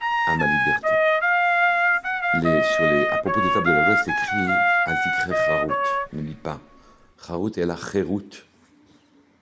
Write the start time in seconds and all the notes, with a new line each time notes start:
0.00 A#5
0.38 G#5
0.82 D#5
1.21 F5
2.03 F#5
2.21 F5
2.43 D#5
3.26 C#5
3.64 F5
4.06 G#5
4.27 F#5
4.48 F5
4.87 F#5
5.30 D#5
5.68 C#5